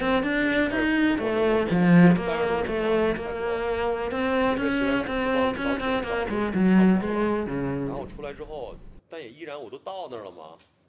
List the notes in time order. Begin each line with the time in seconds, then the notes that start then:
0.00 C4
0.23 D4
0.70 D#4
1.18 A3
1.71 F3
2.16 A#3
2.67 A3
3.16 A#3
4.11 C4
4.57 C#4
5.07 C4
5.57 C#4
5.80 C4
6.03 A#3
6.28 G#3
6.53 F#3
7.01 G#3
7.46 C#3